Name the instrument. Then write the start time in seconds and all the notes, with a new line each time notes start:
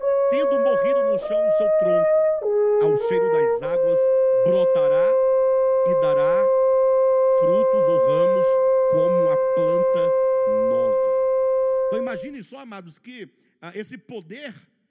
horn
0.00 C#5
1.22 D#5
2.42 G#4
3.00 A#4
3.61 C5